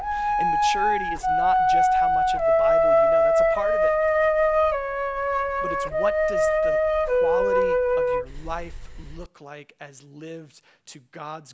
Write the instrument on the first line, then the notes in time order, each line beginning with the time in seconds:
flute
0.00 G#5
1.20 F#5
2.37 E5
3.55 D#5
4.72 C#5
5.90 D#5
7.07 B4